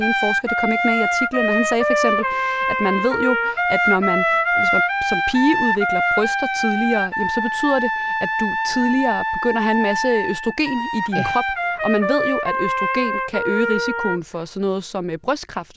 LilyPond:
\new Staff \with { instrumentName = "trumpet" } { \time 4/4 \tempo 4 = 135 g''4 f''2 dis''4 | d''4 c''2 ais'4 | f''4 e''4 f''4 g''4 | a''4 f''4 g''2 |
a''1~ | a''1 | ais''4 g''4 f''8 dis''8 d''4 | c''2 ais'2 | }